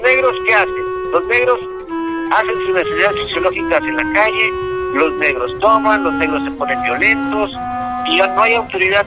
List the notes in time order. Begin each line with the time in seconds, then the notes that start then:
0.01 F#4
1.86 E4
2.37 F#4
2.79 G#4
3.30 F#4
3.54 E4
3.76 D#4
4.20 F#4
5.64 C#4
6.56 B3
7.01 C#4
7.51 B3